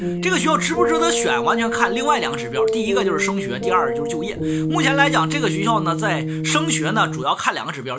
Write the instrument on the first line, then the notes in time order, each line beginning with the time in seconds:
tuba
0.00 F3
0.74 A#3
2.53 A3
2.86 G3
3.61 A#3
4.36 D#3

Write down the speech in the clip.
这个学校值不值得选，完全看另外两个指标。第一个就是升学，第二就是就业。目前来讲，这个学校呢，在升学呢，主要看两个指标。